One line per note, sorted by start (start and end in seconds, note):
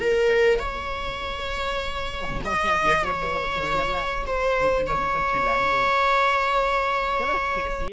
0.00 0.59 A#4
0.59 2.41 C#5
2.44 3.04 D#5
3.04 4.25 C#5
4.26 4.86 C5
4.86 7.88 C#5